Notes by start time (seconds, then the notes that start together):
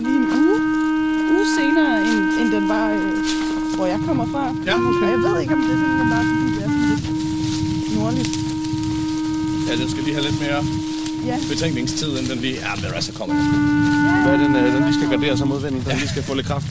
0.00 D#4
4.68 F4
5.43 D#4
6.62 D4
6.98 D#4
13.26 D4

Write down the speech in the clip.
lige en uge, uge senere, end, end den var, øh, hvor jeg kommer fra. Ja, okay. Og jeg ved ikke, om det er simpelthen bare, fordi det er sådan lidt nordligt. Ja, den skal lige have lidt mere Ja, betænkningstid, end den lige... Ja, men så kommer jeg sgu. ja, ja. Hvad er den, øh, den lige skal gardere sig mod vinden? Den lige skal få lidt kraft